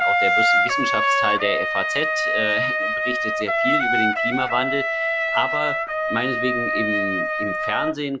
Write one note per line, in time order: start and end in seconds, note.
0.00 0.68 F5
0.68 1.37 C#5
1.39 3.45 D#5
3.46 3.80 E5
3.80 4.14 F#5
4.15 4.31 E5
4.31 4.48 F#5
4.49 5.87 E5
5.87 7.94 D#5